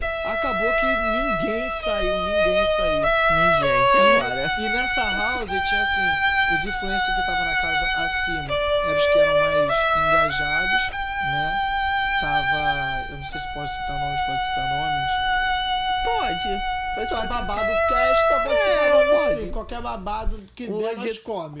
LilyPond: \new Staff \with { instrumentName = "violin" } { \time 4/4 \tempo 4 = 99 e''2. dis''4~ | dis''4 e''4 cis''4 fis''4~ | fis''4 g''2 fis''4~ | fis''2 d''2 |
e''4 fis''4 g''2~ | g''2 fis''2~ | fis''1~ | fis''4 e''4. d''4. | }